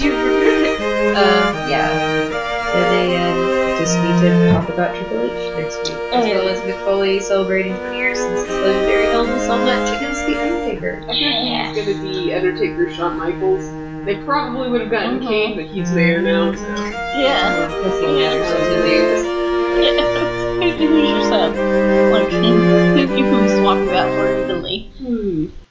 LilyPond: <<
  \new Staff \with { instrumentName = "violin" } { \time 4/4 \tempo 4 = 78 dis''4. f''8 g''4 f''4 | dis''2 d''2~ | d''2. dis''4 | f''2 g''2~ |
g''1~ | g''2 f''4 dis''4~ | dis''4 d''2 ais'4 | c''4 d''4 b'4 c''4 | }
  \new Staff \with { instrumentName = "violin" } { \time 4/4 ais'4 c''8 d''8 dis''4 d''4 | c''4 ais'8 a'8 ais'2~ | ais'2~ ais'8 gis'8 g'4 | c''4 ais'2.~ |
ais'1~ | ais'1 | c''4 ais'2 f'4 | g'4 gis'4 g'2 | }
  \new Staff \with { instrumentName = "viola" } { \time 4/4 g'4 gis'4 ais'4. gis'8 | g'4 f'2.~ | f'2. dis'4~ | dis'4 d'4 dis'2~ |
dis'1~ | dis'2~ dis'8 d'8 g'4 | f'2. d'4 | dis'4 f'4 d'4 dis'4 | }
  \new Staff \with { instrumentName = "cello" } { \time 4/4 dis'4 gis4 dis4 ais4 | c'4 f4 ais2~ | ais2 b4 c'8 ais8 | gis4 ais4 dis2~ |
dis1~ | dis8 f8 g8 gis8 ais2 | a4 ais4 ais,4 gis4 | g4 f4 g4 c4 | }
>>